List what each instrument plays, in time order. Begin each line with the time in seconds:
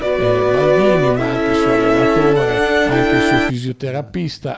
0.00 cello B3, viola F#4, violin B4 D5
1.16 cello C#4, viola E4, violin A4 E5
2.35 viola D4, cello D4, violin F#5
2.91 viola E4, violin G5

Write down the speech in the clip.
eh, Baldini, ma anche il suo allenatore, anche il suo fisioterapista,